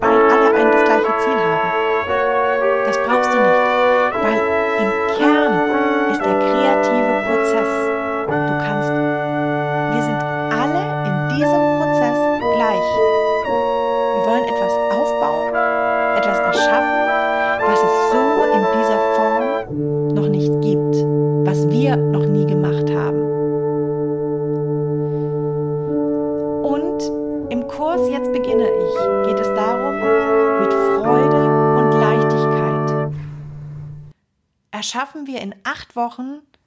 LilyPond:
<<
  \new Staff \with { instrumentName = "trumpet" } { \time 4/4 \tempo 4 = 58 a'8 b'8 cis''2 d''4 | e''4 fis''4 e''2 | fis''2. a''4 | b''4 ais''2 f''4 |
g''4 a''4.~ a''16 g''16 fis''4~ | fis''1~ | fis''1 | e''2 d''2 | }
  \new Staff \with { instrumentName = "horn" } { \time 4/4 e'4 a'4 cis''4 b'4 | a'2 b'4 a'4~ | a'2. d''4 | dis''4 cis''4 d''2~ |
d''4. cis''16 b'16 cis''4 a'4~ | a'1~ | a'2. b'4~ | b'4 a'8 g'8 fis'2 | }
  \new Staff \with { instrumentName = "trombone" } { \time 4/4 cis'8 d'8 e'4 fis'8 g'8 fis'4 | e'4 d'8 cis'8 d'4 cis'4 | d'2. f'4~ | f'2. e'4 |
d'8 e'8 f'8 e'16 d'16 e'4 d'4~ | d'1~ | d'1~ | d'4 cis'4 a2 | }
  \new Staff \with { instrumentName = "tuba" } { \time 4/4 a2 ais4 b4 | cis'4 d'4 g4 a4 | d2. d'4 | ais8 a8 ais2.~ |
ais4 a2 d4~ | d1~ | d4 d'4. cis'8 b8 a8 | g4 a4 d2 | }
>>